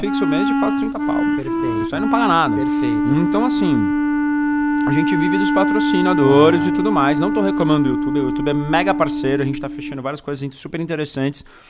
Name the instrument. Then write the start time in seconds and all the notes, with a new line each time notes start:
clarinet
0.00 C#4
0.94 D4
1.42 E4
1.90 C#4
2.39 D4